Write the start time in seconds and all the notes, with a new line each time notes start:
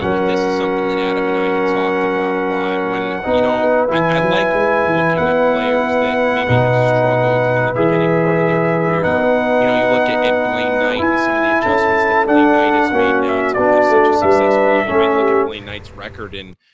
0.00 F#3 C#4 A#4 F#5
3.23 B3 D#4 B4
3.88 E3 E4 G#5
4.22 F#3
4.53 G#3
4.85 E3
5.16 B3 F#5
6.46 B2 D#4
7.74 E3 G#4 E5
9.01 B3 D#4 F#5
10.98 E4 G#5
11.61 C#4 A4 A5
12.26 D4 F#5
12.91 A#3 C#4 F#4
13.27 E5
13.53 B3 D4 D5
13.89 A3
14.20 G3 B4 E5
14.85 A3 C#4 A4
15.18 G4